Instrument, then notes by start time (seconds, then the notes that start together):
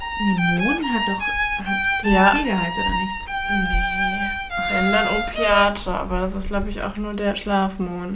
violin
0.00 A#5
0.37 G5
0.59 G#5
0.82 A#5
1.20 G#5
1.65 G5
2.03 A5
2.44 A#5
3.27 G5
4.49 F5
5.34 D#5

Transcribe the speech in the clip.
Nee, Mohn hat doch hat Ja. THC-Gehalt, oder nicht? Nee. Wenn dann Opiate, aber das ist glaube ich auch nur der Schlafmond.